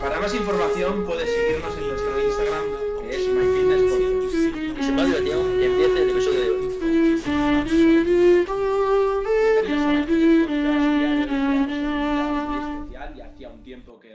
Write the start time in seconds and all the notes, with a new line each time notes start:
0.00 G#4
1.21 A#4
1.62 G#4
3.12 F#4
4.32 E4
4.54 D#4
4.76 C#4
5.14 F#4
6.81 E4
7.25 D4
7.65 E4
8.05 F4
8.47 G4
9.25 A4
9.66 D4
10.07 E4
10.47 D4
11.27 C#4
11.67 D4